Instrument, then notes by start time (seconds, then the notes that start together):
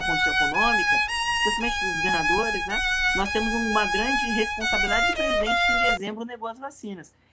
violin
0.00 F#5
0.53 G#5
1.08 A#5
1.60 G#5
2.69 F#5
3.25 G#5
4.60 F#5
4.87 F5
5.15 D#5
5.45 F5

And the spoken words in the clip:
à condição econômica, especialmente dos governadores, né? Nós temos uma grande responsabilidade do presidente que em dezembro negou as vacinas.